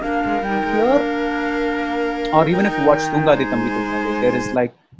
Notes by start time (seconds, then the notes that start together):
0.00 A#3 D4 A#4 F5
0.24 G#3
0.42 G3 D#4 G5
0.64 G#3
0.84 A#3 D4 F5
2.50 D#4 G5
2.90 D#3
3.33 G#3 C5 G#5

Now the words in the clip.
Here, or even if you watch Thungade Thambi Thungade, there is like